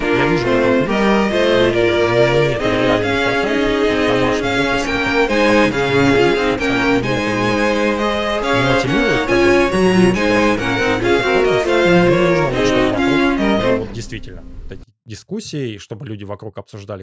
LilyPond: <<
  \new Staff \with { instrumentName = "violin" } { \time 4/4 \tempo 4 = 139 ais'4 c''4 dis''2 | d''2 dis''4 f''4 | dis''2~ dis''16 f''4 g''8.~ | g''16 gis''4 f''2 g''8.~ |
g''16 gis''2~ gis''16 dis''4 f''8~ | f''8 fis''4 gis''4 ais''4 gis''8~ | gis''8 fis''4 f''4 dis''8 f''4 | cis''4 dis''4 f''4 dis''4 | }
  \new Staff \with { instrumentName = "violin" } { \time 4/4 f'2 ais'4 c''4 | ais'2 gis'2~ | gis'2.~ gis'16 ais'8.~ | ais'16 c''4 gis'2 ais'8.~ |
ais'16 c''2.~ c''16 cis''8 | c''8 cis''2. c''8~ | c''8 ais'4 gis'8 ais'4 c''4~ | c''8 ais'8 gis'8 fis'8 f'4 ais'8 c''8 | }
  \new Staff \with { instrumentName = "viola" } { \time 4/4 d'4 c'4 g'4 f'4~ | f'2 dis'4 cis'4 | dis'2~ dis'16 cis'4.~ cis'16~ | cis'16 dis'4 cis'4 f'8 dis'8 cis'8.~ |
cis'16 dis'2~ dis'16 gis'4.~ | gis'8 cis'8 dis'8 f'4 fis'8 f'8 dis'8~ | dis'8 cis'8 dis'8 f'8 fis'4 f'4~ | f'4 dis'4 cis'4. c'8 | }
  \new Staff \with { instrumentName = "cello" } { \time 4/4 ais4 a4 g4 a4 | ais2 c'4 cis'4~ | cis'4 c'4~ c'16 cis'4 ais8.~ | ais16 gis4 cis4 cis'8 c'8 ais8.~ |
ais16 gis2.~ gis16 cis'8~ | cis'8 ais4 cis'4 fis4 gis8~ | gis8 ais8 c'8 cis'8 c'8 ais8 a8 f8 | ais4 c'4 cis'4 g8 a8 | }
>>